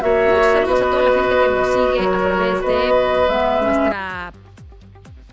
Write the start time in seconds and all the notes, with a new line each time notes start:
0.00 A#3 F#4 C#5 E5
0.65 B3 B4 D#5
1.96 F#3 A#4 C#5
2.61 B3 B4 D#5
3.28 G#3 B3 E5
3.60 C#4